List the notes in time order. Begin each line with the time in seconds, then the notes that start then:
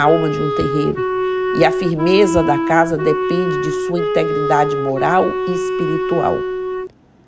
0.00 G#4
0.93 F#4
1.95 E4
2.95 F#4
3.93 G#4
4.93 F#4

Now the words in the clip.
alma de um terreiro. E a firmeza da casa depende de sua integridade moral e espiritual.